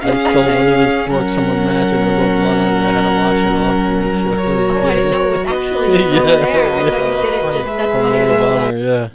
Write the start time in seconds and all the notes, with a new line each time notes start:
0.00 C#4 G#4 F5
1.09 F#3 A#4 F#5
4.37 F#4 C#5
5.47 B3 B4 D#5
6.56 A#3
7.63 G#3 G#4 E5